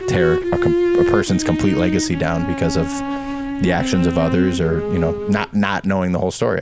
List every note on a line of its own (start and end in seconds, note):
0.00 0.42 F#4
0.42 1.26 F4
1.27 2.10 D#4
2.10 3.76 C#4
3.76 4.59 C4
4.60 5.43 G#3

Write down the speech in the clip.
tear a, a person's complete legacy down because of the actions of others, or you know, not not knowing the whole story.